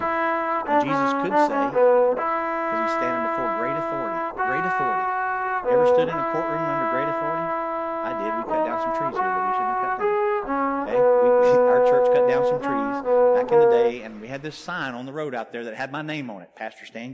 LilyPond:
\new Staff \with { instrumentName = "trombone" } { \time 4/4 \tempo 4 = 138 e'4. d'8 cis'4 d'8 cis'8 | b4 e'2.~ | e'2 fis'2~ | fis'4 b4 e'2~ |
e'2.~ e'8 dis'8 | e'4 fis'2 gis'4 | cis'4 b2.~ | b4 cis'4 b4 ais4 | }